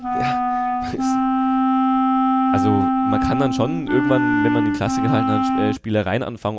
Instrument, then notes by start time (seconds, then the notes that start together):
clarinet
0.00 B3
0.94 C4
3.84 D4
4.82 C4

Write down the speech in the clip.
Ja, Also man kann dann schon irgendwann, wenn man die Klasse gehalten hat, äh, Spielereien anfangen,